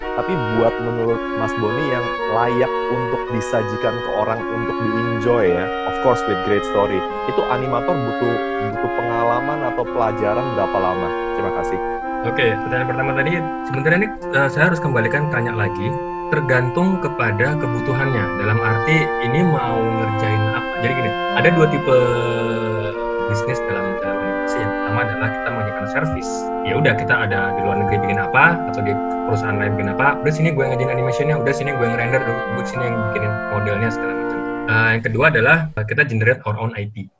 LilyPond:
<<
  \new Staff \with { instrumentName = "flute" } { \time 4/4 \tempo 4 = 55 fis''4 gis''4 ais''4 gis''4~ | gis''4 fis''4 gis''4 f''4~ | f''4 gis''4 g''2~ | g''4 a''2.~ |
a''4 g''2 f''4 | c''4 d''2 dis''4 | f''4 g''4 f''4 dis''4 | d''4 c''2 ais'4 | }
  \new Staff \with { instrumentName = "oboe" } { \time 4/4 ais'4 cis''2 dis''4 | cis''4 dis''4. c''8 cis''4 | gis'4 cis''2 c''4~ | c''1 |
d''2 c''2~ | c''4 ais'8 gis'8 g'2 | f'1~ | f'4 g'4 f'2 | }
  \new Staff \with { instrumentName = "clarinet" } { \time 4/4 fis'4 f'4 fis'2 | f'4 ais'4 gis'4. g'8 | f'8 e'8 f'2 e'4~ | e'4 f'2.~ |
f'2 e'4 f'4~ | f'2 d'4 c'4~ | c'4 ais4 c'2 | ais4. a16 g16 a4 d'4 | }
  \new Staff \with { instrumentName = "bassoon" } { \time 4/4 dis'4 cis'8 b8 ais4 b4 | cis'2 c'8 gis8 cis'4 | cis4 c'4 ais4 c'4~ | c'4 f2 f'8 e'8 |
d'8 c'8 ais4 c'4 f8 g8 | a4 ais4 b4 c'4 | a4 ais4 a2 | ais4 dis4 f4 ais,4 | }
>>